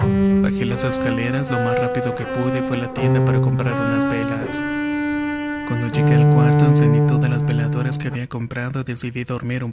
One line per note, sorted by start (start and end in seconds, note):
0.00 0.74 G3
0.74 1.47 C4
1.47 2.21 B3
2.23 2.97 C4
2.97 3.68 C3
3.68 4.42 C#4
4.46 5.92 D4
5.92 8.14 D3